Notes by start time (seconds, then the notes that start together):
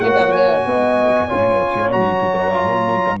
0.00 A#3 F#4 C#5 F#5
0.31 G#5
0.65 B3 D#5
1.27 C#4 F4 C#5
1.91 F#3 F#4 A#5
2.53 F4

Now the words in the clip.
que de cambiar. Estamos hablando que esta generación y tu trabajo muy tan